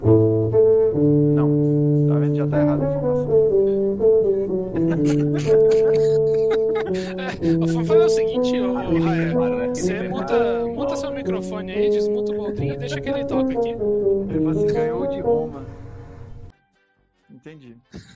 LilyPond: \new Staff \with { instrumentName = "tuba" } { \time 4/4 \tempo 4 = 124 a,4 a4 d2~ | d4~ d16 d'8 cis'8 b8 a8 g8.~ | g16 a8 g8 fis8 e8 d4 a8.~ | a2~ a16 fis4 e8.~ |
e16 a4 b4 e4 b8.~ | b16 fis4 ais4 cis'4 fis8.~ | fis16 gis4.~ gis16 cis4 cis'8 c'8 | ais8 gis8 g8 dis8 gis8 ais8 cis'8 ais8 | }